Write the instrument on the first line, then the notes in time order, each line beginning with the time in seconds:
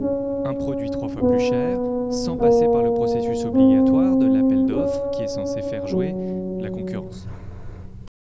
tuba
0.00 C#4
1.20 B3
2.39 A#3
3.53 C4
4.74 C#4
5.90 F#3